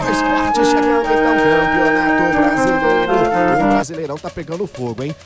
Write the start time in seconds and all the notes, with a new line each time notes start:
0.00 G#3 D#4 C5 G#5
0.53 A#3 D4 A#4
1.01 D#3 D#4 G5
2.04 D#4
2.32 D4
2.55 C4 C5
2.81 A#3
3.06 A3 F4 F5
3.29 F3 D#4 A4
3.56 G3 D4 A#4